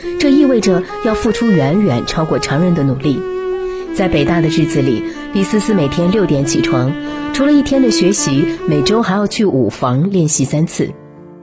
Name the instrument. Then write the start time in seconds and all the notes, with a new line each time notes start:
viola
0.03 F4
0.60 F#4
0.87 G#4
1.28 A#4
1.72 G#4
3.01 F#4
3.86 E4
5.13 D4
6.42 E4
6.86 D4
7.72 E4
8.17 D4
8.35 E4
8.58 F#4